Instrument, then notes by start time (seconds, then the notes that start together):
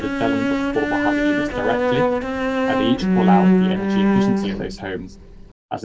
cello
0.00 C#4
0.74 D4
1.51 B3
2.22 C4
3.01 F#3
3.75 G3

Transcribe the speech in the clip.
the development of affordable housing units directly, and they each call out the energy efficiency of those homes as